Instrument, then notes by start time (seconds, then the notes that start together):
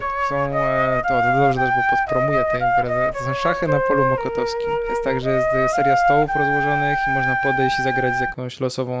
flute
0.00 C#5
0.51 D#5
1.03 F5
1.55 G5
2.07 D#5
2.59 F5
2.86 D#5
3.13 C#5
3.66 C5
4.17 A#4
5.22 D#5
5.72 F5
6.27 G5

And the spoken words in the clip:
Tak, są, e, to, to dobrze też, bo podpromuję tę imprezę. To są szachy na polu mokotowskim. Jest tak, że jest seria stołów rozłożonych i można podejść i zagrać z jakąś losową